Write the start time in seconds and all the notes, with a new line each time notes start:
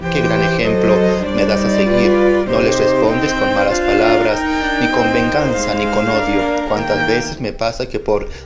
0.00 E3 G4 C5 G5
0.62 F#3 A4 D#5
1.20 G3 D4 D5
1.55 D#4
1.85 F4 B4
2.46 C3 D#4 G4 C5
3.08 C4 C5 G5
3.69 D4 F4 F5
4.01 A#4
4.30 D#4 G5
4.60 D4
4.90 C4 C5
5.25 A#3
5.52 G#3 F5
6.12 A#3 D4 A#4
6.74 D#3 A#3 G5